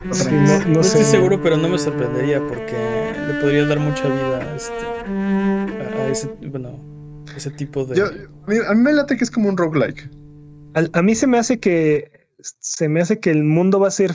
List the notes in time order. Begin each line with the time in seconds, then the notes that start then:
0.03 F#3
0.29 G3
0.63 A3
1.26 D3
2.54 A3
3.14 D4
3.77 C4
4.43 A#3
5.04 G3
5.70 A3
6.32 D3